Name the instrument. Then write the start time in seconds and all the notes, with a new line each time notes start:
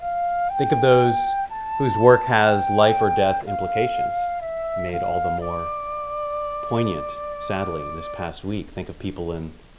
flute
0.00 F5
0.49 G5
1.49 A5
2.44 G5
3.45 F5
4.41 E5
4.91 F5
5.40 D5